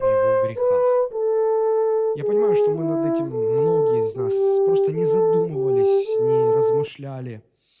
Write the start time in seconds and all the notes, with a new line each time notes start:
0.00 C5
0.56 B4
1.11 A4
2.19 G#4
2.74 E4
3.30 A4
4.14 G4
4.93 A4
5.52 G4
6.05 A4